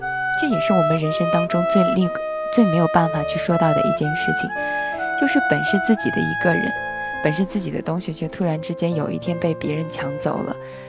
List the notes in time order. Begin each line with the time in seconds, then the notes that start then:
0.00 F#5
0.49 E5
1.00 D#5
1.47 E5
1.98 D#5
3.48 E5
4.01 F#5
4.48 G#5
4.97 F#5
5.96 G#5